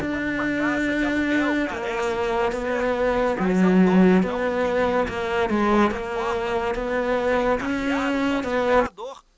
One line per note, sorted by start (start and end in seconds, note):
0.00 1.69 D4
1.69 2.52 A#3
2.52 3.36 B3
3.39 4.22 F#3
4.22 5.07 B3
5.08 5.49 A#3
5.49 5.90 G#3
5.90 6.75 A#3
6.75 7.59 B3
7.60 8.43 C#4
8.43 8.85 B3